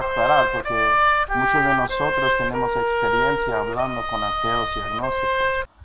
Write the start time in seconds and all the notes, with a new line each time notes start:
0.00 C5
0.64 D5
1.28 G4
1.89 C5
2.53 A#4
3.77 D#5
5.02 C5